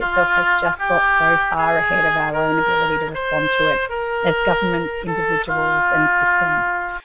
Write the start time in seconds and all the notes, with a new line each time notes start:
0.00 F4
0.78 G4
1.58 G#4
2.32 A#4
3.14 C5
3.89 A#4
5.06 A4
5.47 F4